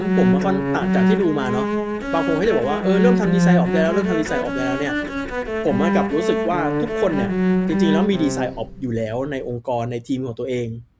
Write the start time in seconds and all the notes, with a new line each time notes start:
0.00 F#3
0.43 C#3
0.80 F#3
1.21 G#3
2.01 C#4
2.45 A3
2.62 G#3
2.82 F#3
3.25 F3
3.65 F#3
3.86 G#3
4.04 A3
4.28 B3
4.45 C#4
4.86 D4
5.08 C#4
5.29 B3
5.46 A3
5.69 G3
6.10 A3
6.51 D3
6.87 A3
7.12 G3
7.28 F#3
7.71 G3
8.12 C3